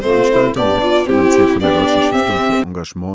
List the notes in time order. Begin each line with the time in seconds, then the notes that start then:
0.00 A3 C4 F4 C5
0.29 E4
0.54 B3 D4 G4 D5
0.81 F4
1.06 C4 E4 G4
1.59 B3 D4 G4 D5
2.11 C4 E5